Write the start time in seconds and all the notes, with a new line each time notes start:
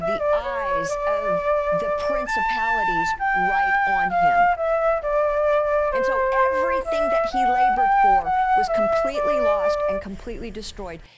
0.00 E5
0.18 D5
0.43 C#5
0.88 D5
2.25 A5
3.19 G5
4.09 F5
4.56 E5
5.02 D5
5.91 C5
6.84 E5
7.30 F#5
7.76 G5
8.23 F#5
8.67 E5
9.13 D5